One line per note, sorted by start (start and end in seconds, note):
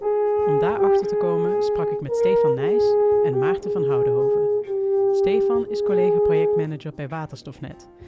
0.01 0.77 G#4
0.77 1.00 G4
1.00 2.02 G#4
2.08 2.57 A#4
2.57 3.32 G#4
3.32 3.58 G4
3.62 4.65 G#4
4.65 5.66 G4
5.66 6.65 G#4